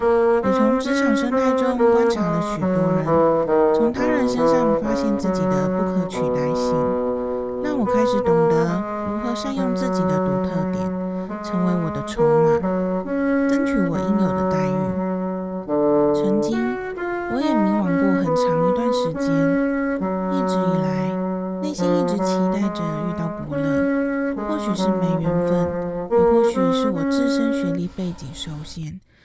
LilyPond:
\new Staff \with { instrumentName = "bassoon" } { \time 4/4 \tempo 4 = 69 ais8 c'8 cis'8 c'8 ais8 gis8 fis8 e8 | dis8 b,8 e8 cis8 fis4 b,4~ | b,4 b8 ais8 gis4 fis4~ | fis4 gis4 ais8 fis8 cis'4 |
fis2 d4 fis'8 f'8 | dis'8 cis'8 b4 cis'4 fis4~ | fis4 f8 fis8 gis4 cis'4 | gis8 fis8 f4 ais8 c'8 cis'4 | }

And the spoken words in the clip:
也从职场生态中观察了许多人，从他人身上发现自己的不可取代性。让我开始懂得如何善用自己的独特点，成为我的筹码，争取我应有的待遇。曾经，我也迷惘过很长一段时间，一直以来，内心一直期待着遇到伯乐。或许是没缘分，也或许是我自身学历背景受限，